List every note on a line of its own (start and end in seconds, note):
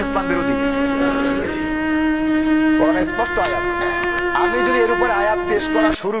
0.00 1.43 C#4
1.45 3.06 D#4
3.06 5.56 F4
5.58 5.94 D#4